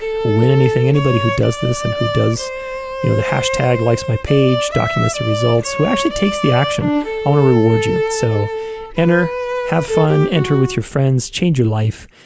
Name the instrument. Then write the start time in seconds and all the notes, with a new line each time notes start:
violin
0.00 A4
0.93 C#5
1.42 D5
2.37 C5
4.26 D5
4.71 E5
5.13 D5
5.63 C#5
6.10 D5
6.80 D4
7.04 A4
8.95 B4
9.87 A4
10.08 G4
10.33 F#4